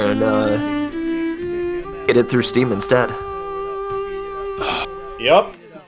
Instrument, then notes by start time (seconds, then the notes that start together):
viola
0.00 C4
0.44 D4
0.92 E4
1.37 F4
1.83 G4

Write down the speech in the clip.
and uh, get it through Steam instead. Yep.